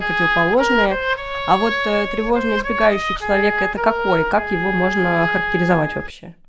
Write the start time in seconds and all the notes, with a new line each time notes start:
0.00 G#4
0.58 A#4
0.90 C5
1.16 C#5
2.34 C5
2.63 C#5
2.90 D#5
3.20 G#4
3.76 A#4
4.36 G#4